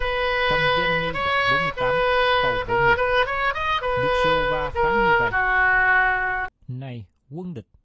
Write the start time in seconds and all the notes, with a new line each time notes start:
0.00 B4
1.13 C#5
1.76 B4
2.68 A#4
2.96 B4
3.26 C#5
3.53 D#5
3.81 B4
4.74 A#4
5.31 F#4